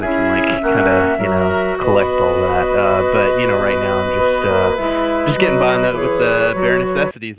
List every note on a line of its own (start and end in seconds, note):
0.00 0.61 C#4
0.00 0.58 E4
0.00 0.60 G#4
0.00 1.78 E5
0.58 1.17 A#3
0.58 1.18 C#4
0.58 1.18 F#4
1.17 1.77 F#3
1.17 4.77 F#4
1.17 1.77 A#4
1.79 3.55 B3
1.79 7.11 B4
1.79 4.75 D#5
3.55 4.15 B2
4.16 4.46 B3
4.48 4.78 A#3
4.75 5.37 G#3
4.75 5.34 E4
4.75 5.31 E5
5.31 5.91 F#3
5.31 5.93 F#4
5.31 5.90 D#5
5.91 6.50 E3
5.91 6.52 G#4
5.91 7.11 C#5
6.53 7.11 F#3
6.53 7.11 F#4